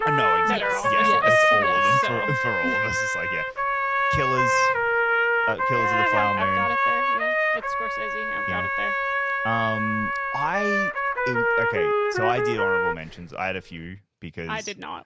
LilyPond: \new Staff \with { instrumentName = "trumpet" } { \time 4/4 \tempo 4 = 148 a'4. b'8 cis''4 dis''4 | cis''4 c''2.~ | c''8. cis''2 c''4 ais'16~ | ais'4.~ ais'16 c''2 cis''16~ |
cis''4.~ cis''16 dis''4 cis''4~ cis''16~ | cis''1~ | cis''2 d''4 cis''8 b'8 | ais'4 gis'4 fis'8 gis'8 ais'4 | }